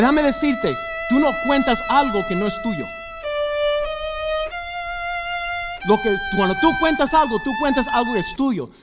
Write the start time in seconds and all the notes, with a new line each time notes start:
0.00 E5
3.23 D5
3.84 D#5
4.50 F5
5.80 G5
7.06 A5